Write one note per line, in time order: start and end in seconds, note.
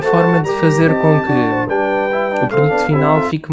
0.00 0.42 A3
0.00 0.46 F#4
0.00 0.41 C5
0.00 0.43 A5
0.42 0.84 G3
0.42 1.26 G4
0.42 0.85 A#4
0.42 0.85 A#5
0.85 1.26 C4
0.85 1.26 D#5
0.85 1.69 A5
1.26 1.67 D4
1.26 1.67 F#4
1.26 1.48 D5
1.49 1.67 C5
1.67 2.49 G3
1.67 2.10 D4
1.67 2.50 B4
1.67 2.50 G5
2.11 2.31 E4
2.31 2.51 D4
2.49 2.70 A3
2.49 2.68 C4
2.49 2.91 A4
2.49 2.92 F5
2.68 2.91 B3
2.68 2.89 D4
2.91 3.31 C4
2.91 3.14 E4
2.91 3.11 G4
2.91 3.31 E5
3.13 3.31 F4
3.13 3.31 A4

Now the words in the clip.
forma de fazer com que o produto final fique